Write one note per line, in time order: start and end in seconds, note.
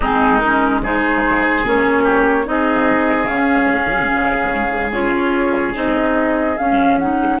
0.00 1.65 G#3
0.00 0.42 C4
0.00 0.80 D#4
0.00 0.38 G#4
0.38 0.83 C#4
0.38 0.79 A#4
0.83 1.64 D#4
0.83 2.03 G#4
0.83 1.66 C5
1.64 2.46 A#3
1.64 2.44 C#4
1.64 2.47 C#5
2.03 2.44 G4
2.44 3.27 C4
2.44 3.27 D#4
2.44 7.39 G#4
2.44 3.27 D#5
3.27 4.09 C#4
3.27 4.92 C#4
3.27 4.91 F5
4.14 4.91 C#3
4.91 5.73 C#4
4.91 5.73 F4
4.91 5.74 C#5
5.73 6.58 C4
5.73 6.56 D#4
5.73 6.57 D#5
6.57 6.99 C#4
6.57 7.39 C#4
6.57 6.98 F5
6.98 7.39 D#4
6.98 7.39 F#5